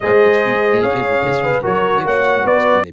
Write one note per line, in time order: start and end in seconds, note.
0.00 0.82 G#3
0.00 1.62 G#4
0.00 0.82 C5
0.00 0.82 D#5
0.82 1.22 C#4
0.82 1.43 C#5
0.82 1.63 F5
1.22 1.63 C#3
1.43 1.62 B4
1.62 2.04 F#3
1.62 2.84 F#4
1.62 2.03 A#4
1.62 2.05 C#5
2.04 2.44 A#3
2.04 2.44 C#5
2.04 2.46 F#5
2.44 2.84 B3
2.44 2.84 B4
2.44 2.84 D5